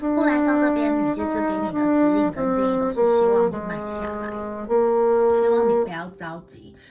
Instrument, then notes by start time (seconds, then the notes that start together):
bassoon
0.00 D4
1.17 D#4
1.72 D4
2.35 C4
2.95 A#3
3.50 G#3
4.67 A#3